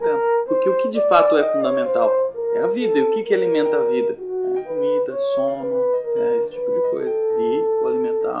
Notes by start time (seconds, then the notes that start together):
0.00 A#4
0.46 C5
0.94 D5
1.40 D#5
1.63 C#5
1.85 C5
2.34 A#4
2.78 A4
3.24 A#4
4.18 F#4
4.65 B4
5.08 C#5
5.59 B4
6.03 A#4
6.52 B4
6.97 A4